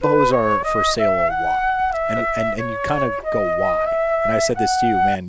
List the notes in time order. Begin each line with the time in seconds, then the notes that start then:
0.01 B4
0.31 C#5
0.63 D#5
0.98 E5
1.30 F#5
1.92 E5
2.57 C#5
3.23 D#5
3.85 E5
4.54 F#5